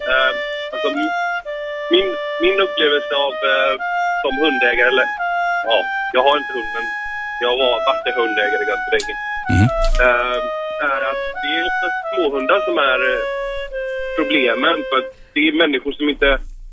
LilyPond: \new Staff \with { instrumentName = "clarinet" } { \time 4/4 \tempo 4 = 127 d''4. dis''8 f''4 d''4~ | d''2. dis''4 | f''4 g''4 gis''4 f''4 | g''4 gis''2. |
e''4 fis''2 gis''4 | fis''8 e''8 dis''2 cis''4 | fis''4. e''8 dis''4 cis''4~ | cis''4 c''2. | }